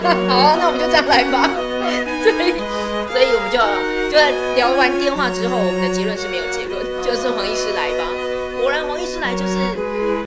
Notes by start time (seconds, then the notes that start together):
0.00 F#3 A#3 F#4 C#5
0.51 B3 D#5
1.03 A#3 C#4 F#5
1.55 B3 D#5
2.05 D#4 B4 G#5
2.30 A#3
2.57 G#3 G#4 D#5
3.07 A#3 A#4 F5
3.60 D#4 F#4 F#5
4.12 B3 D#5 G#5
4.62 C#4 F4 C#5
5.14 F#3 F#4 A#5
6.14 A#3 F#5
6.67 B3 B4 D#5
9.23 F#3 A#4 C#5
9.75 G#3 G#4 B4
10.00 E4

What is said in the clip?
好啊，那我们就这样来吧。所以，所以我们就就在聊完电话之后，我们的结论是没有结论，就是黄医师来吧。果然黄医师来就是